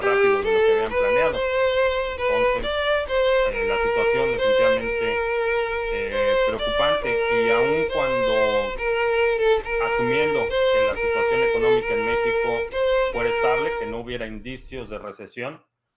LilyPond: \new Staff \with { instrumentName = "violin" } { \time 4/4 \tempo 4 = 137 g'4 a'4 b'4 c''4~ | c''4 b'4 d''4 c''4 | ais'2 c''4 ais'4~ | ais'2 c''4 d''4 |
ais'2 c''2 | ais'4. a'8 ais'2 | c''4 ais'4. a'8 ais'4~ | ais'4 c''4 ais'2 | }